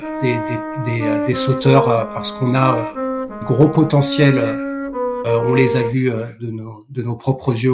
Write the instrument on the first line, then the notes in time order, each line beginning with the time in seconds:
bassoon
0.00 D#4
0.98 D4
1.32 C4
1.63 A#3
1.96 G#3
2.60 D#4
2.93 C4
3.28 G#3
3.94 C#4
4.92 B3
5.25 A#3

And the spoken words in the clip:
des, des, des, des sauteurs, parce qu'on a gros potentiel. on les a vus de nos, de nos propres yeux.